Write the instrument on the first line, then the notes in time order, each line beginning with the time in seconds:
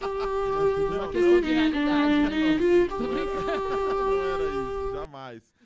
viola
0.01 G4
1.14 F4
1.43 D#4
1.73 D4
2.31 D#4
2.59 F4
2.90 G4